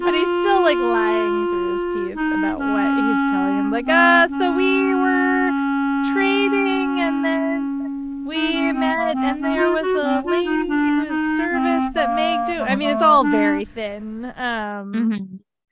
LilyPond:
\new Staff \with { instrumentName = "clarinet" } { \time 4/4 \tempo 4 = 141 f'1~ | f'4 dis'4 cis'2~ | cis'4 c'4 cis'2~ | cis'1~ |
cis'2.~ cis'8 dis'8 | cis'8 c'8 ais8 c'8 cis'8 f'8 fis'8 c'8 | f'8 dis'8 d'4 dis'4 c'4 | ais4. a16 g16 a4 d'4 | }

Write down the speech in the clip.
But he's still like lying through his teeth about what he's telling him. Like, uh, so we were trading and then we met and there was a lady whose service that Meg do. I mean, it's all very thin. Um Mhm.